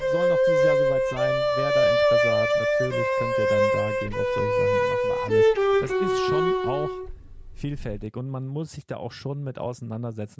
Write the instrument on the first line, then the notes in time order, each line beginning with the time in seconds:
violin
0.00 C5
1.16 D5
2.90 C5
4.12 B4
5.28 A4
5.56 G4
5.89 F#4